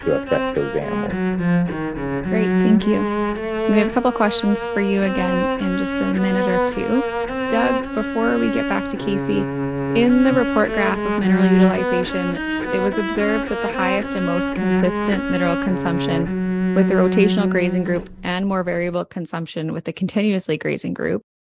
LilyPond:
\new Staff \with { instrumentName = "cello" } { \time 4/4 \tempo 4 = 107 cis'8 c'8 ais8 gis8 fis8 f8 dis8 cis8 | fis4 gis4 a4 ais4~ | ais4 c'4 cis'4 b4 | ais4 c'4 cis'2 |
cis2 cis'4 a8 gis8 | fis4 b8 cis'8 dis'8 b8 e'8 cis'8 | ais8 c'8 cis'4 fis8 gis8 cis'4 | cis4 fis2. | }